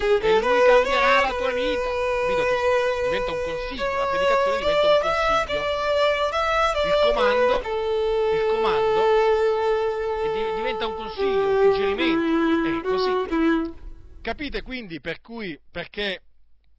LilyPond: \new Staff \with { instrumentName = "violin" } { \time 4/4 \tempo 4 = 140 gis'8 a'8 b'4 cis''4 b'4~ | b'1~ | b'8. cis''2 d''4 e''16~ | e''8. d''2 e''4 d''16~ |
d''8. b'4 a'2~ a'16~ | a'1~ | a'2 g'2 | e'2 fis'4 e'4 | }